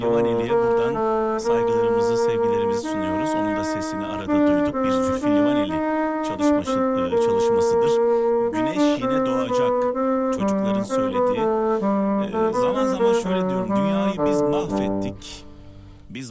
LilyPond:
\new Staff \with { instrumentName = "bassoon" } { \time 4/4 \tempo 4 = 127 ais,4 ais4 a4 ais4~ | ais2 dis'2~ | dis'4 d'4 c'4 d'4 | dis'4. d'8 c'4 ais4~ |
ais2 dis'8 d'8 c'4 | b4 c'4 g4 c'8 b8 | a4 g4 a8 b8 c'8 ais8 | fis4 g4 d4 g,4 | }